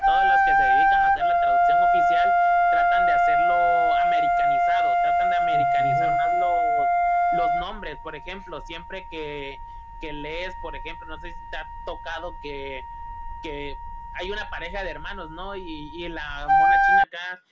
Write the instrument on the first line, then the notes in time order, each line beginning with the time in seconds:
flute
0.00 G5
1.19 F5
7.63 A#5
16.46 G5